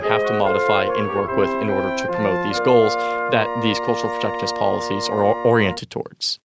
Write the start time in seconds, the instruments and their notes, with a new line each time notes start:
0.00 tuba G#3, trombone G#4, horn C5, trumpet D#5
0.23 trombone F#4
0.44 tuba A3, trombone F4, trumpet F5
0.82 tuba A#3, trumpet C#5
1.06 trombone G4, horn A#4
1.15 trombone F4, horn G#4
1.25 tuba C4, trombone E4, horn G4, trumpet C5
1.66 horn C5, trumpet G5
2.07 tuba F3, trombone F4, trumpet A5
2.47 tuba A#3, horn D5, trumpet F5
3.33 trumpet A#5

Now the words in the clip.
have to modify and work with in order to promote these goals that these cultural protectionist policies are oriented towards.